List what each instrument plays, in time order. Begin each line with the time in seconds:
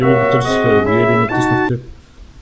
0.00 tuba A#3, trombone F#4, horn C#5, trumpet E5
0.43 tuba C4, horn G#4, trumpet D#5
0.84 tuba C#4, trombone E4, trumpet E5
1.28 tuba D#4, horn F#4, trombone F#4, trumpet A5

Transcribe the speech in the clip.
ли ви потърсиха? Вие ли натиснахте?